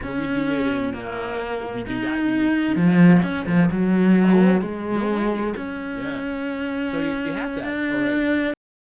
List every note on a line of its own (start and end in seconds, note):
0.03 0.93 C#4
0.93 1.85 A#3
1.87 2.76 D#4
2.76 3.22 F3
3.22 3.45 C#4
3.46 3.69 F3
3.71 4.61 F#3
4.61 5.53 G#3
5.56 7.63 C#4
7.63 8.54 D4